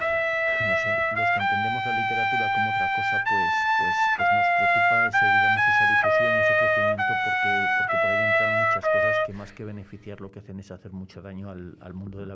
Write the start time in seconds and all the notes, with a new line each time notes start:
0.00 E5
1.15 F5
1.39 G5
3.25 A5
4.18 F5
5.12 G5
5.57 G#5
6.03 D#5
6.97 F#5
7.88 E5
8.83 D#5